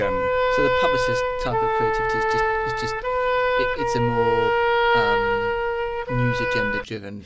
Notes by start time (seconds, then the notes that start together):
0.00 B4
1.51 A4
3.02 B4
3.77 A#4
6.07 B4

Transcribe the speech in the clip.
um, so. The publicist type of creativity is just is just it, it's a more um, news agenda driven